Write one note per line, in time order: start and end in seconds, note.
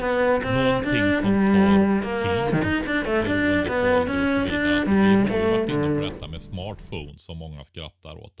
0.00 0.41 B3
0.43 0.83 C4
0.84 1.23 D4
1.23 2.02 G3
2.02 2.52 A#3
2.52 2.62 D#3
2.62 2.82 D#4
2.86 3.05 D4
3.05 3.25 A3
3.26 3.67 D4
3.68 4.07 B3
4.07 4.47 C#4
4.49 4.86 D4
4.86 5.26 G3
5.29 5.68 A3
5.68 6.08 D3